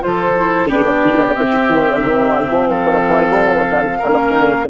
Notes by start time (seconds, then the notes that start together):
0.00 F3 F4 A4 C5
0.36 E4
0.68 B3 D4 G4 D5
1.34 C4 E5
2.00 C3
2.68 F3 A4 F5
3.98 A#3 C#4 A#4